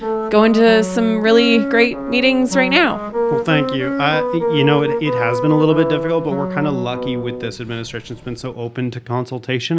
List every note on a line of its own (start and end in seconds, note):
0.00 0.31 A3
0.32 0.63 G#3
0.65 1.24 F#3
1.24 1.87 C#4
1.90 2.50 C#3
2.50 2.81 F#3
2.82 3.12 G#3
3.12 3.43 A#3
3.47 3.78 C4
3.78 4.09 C#4
4.09 4.39 B3
4.39 5.01 A#3
5.04 5.66 B3
5.67 6.28 E3
6.28 6.88 F#3
6.88 7.51 B2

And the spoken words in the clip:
go into some really great meetings right now. Well, thank you. You know, it, it has been a little bit difficult, but we're kind of lucky with this administration. It's been so open to consultation.